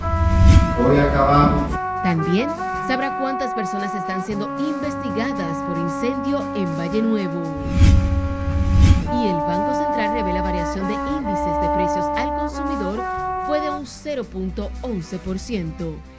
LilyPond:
\new Staff \with { instrumentName = "trombone" } { \time 4/4 \tempo 4 = 139 e'1 | fis'4 g'8 e'8 fis'2~ | fis'2 cis'2~ | cis'1~ |
cis'1~ | cis'4 d'2.~ | d'4 cis'4 d'2~ | d'4 cis'4 fis'2 | }